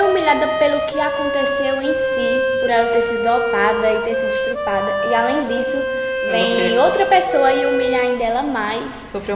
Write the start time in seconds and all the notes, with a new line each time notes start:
0.00 D#5
0.91 C#5
1.81 C5
2.73 A#4
4.08 C5
4.54 D5
5.45 C5
7.27 B4